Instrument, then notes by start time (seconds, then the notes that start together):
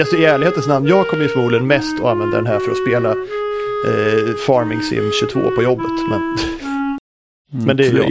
clarinet
0.00 G#4
0.81 A#4
1.65 D#4
2.05 F4
2.46 F#4
3.27 G#4
4.54 D#4
4.93 G#4
5.31 F#4
5.75 E4
6.59 C#4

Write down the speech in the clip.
Alltså, I ärlighetens namn, jag kommer ju förmodligen mest att använda den här för att spela eh, Farming Sim 22 på jobbet. Men Men det är jag.